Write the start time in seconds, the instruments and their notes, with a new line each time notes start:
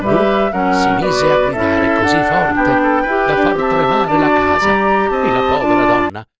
0.00 bassoon G3, clarinet G4, oboe B4, flute E5
0.52 bassoon F#3, clarinet C#4, oboe A#4, flute F#5
1.00 bassoon B3, clarinet F#4, oboe B4, flute D5
1.51 bassoon C#4, clarinet E4, oboe A4, flute E5
2.02 bassoon D4, clarinet D4, flute F#5
2.55 bassoon B3, oboe G4, flute G5
2.82 oboe A4
3.02 bassoon E4, clarinet G4, oboe B4
3.36 bassoon D4
3.56 bassoon C4, oboe E5, flute A5
4.07 bassoon D4, clarinet F#4, oboe D5
4.58 bassoon G3, clarinet G4, flute A#5
5.10 bassoon C4, oboe D#5, flute A5
5.60 bassoon D4, clarinet F4, oboe D5